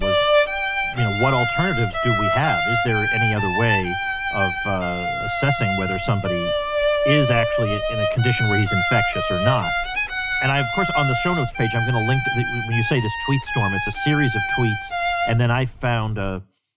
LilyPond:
\new Staff \with { instrumentName = "violin" } { \time 4/4 \tempo 4 = 125 d''4 g''4 f''2 | e''4 f''4 g''4 a''4 | g''2 f''2~ | f''4 d''2. |
dis''4 fis''4 f''4 dis''4 | f''8 fis''16 gis''16 fis''4 f''2 | g''2~ g''8 gis''8 ais''4 | gis''4 g''2 f''4 | }